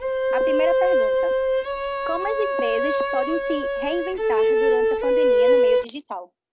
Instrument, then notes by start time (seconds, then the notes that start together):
violin
0.00 C5
1.64 C#5
4.17 A4
5.00 B4